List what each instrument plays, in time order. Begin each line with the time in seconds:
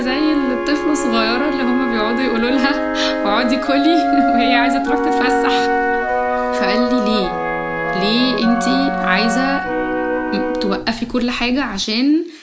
0.00 bassoon C#3, clarinet F4, oboe G#4, flute C#5
2.44 bassoon C4, clarinet D#4, flute D#5
3.60 bassoon C#4, clarinet C#4, flute F5
4.82 bassoon A#3, oboe F#4, flute F#5
6.01 clarinet B3, bassoon B3, flute D#5
7.21 bassoon E3, oboe G#4, flute C#5
7.81 clarinet A#3
8.12 clarinet G#3
8.40 bassoon F#3, clarinet A#3, oboe F#4
9.63 bassoon B2, clarinet D#4, flute B4